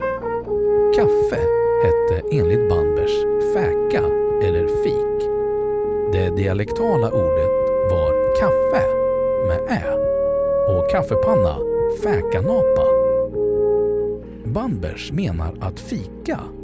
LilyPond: \new Staff \with { instrumentName = "horn" } { \time 4/4 \tempo 4 = 135 c''8 ais'8 gis'2 ais'4~ | ais'4 gis'2.~ | gis'1~ | gis'2. ais'4 |
c''1~ | c''2 cis''2~ | cis''4 c''4 ais'4 gis'8 ais'8 | c''2 gis'2 | }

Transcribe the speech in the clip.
Kaffe hette enligt Bandbers fäka eller fik. Det dialektala ordet var kaffe med ä och kaffepanna fäkanapa. Bambers menar att fika